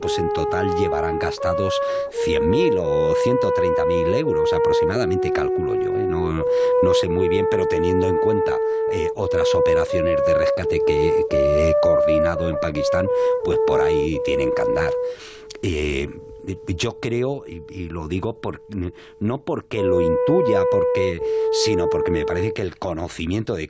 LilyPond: \new Staff \with { instrumentName = "horn" } { \time 4/4 \tempo 4 = 85 gis'2 cis''4 ais'4 | b'2 ais'4 fis'4~ | fis'4 b'4 a'2~ | a'4 b'4 cis''4 a'4 |
d''4. cis''16 d''16 cis''8 b'8 a'4 | b'4. a'2~ a'8~ | a'1 | b'2 a'2 | }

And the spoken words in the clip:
pues en total llevarán gastados 100.000 o 130.000 euros aproximadamente, calculo yo. ¿eh? No, no sé muy bien, pero teniendo en cuenta eh, otras operaciones de rescate que, que he coordinado en Pakistán, pues por ahí tienen que andar. Eh, yo creo, y, lo digo por, no porque lo intuya, porque, sino porque me parece que el conocimiento de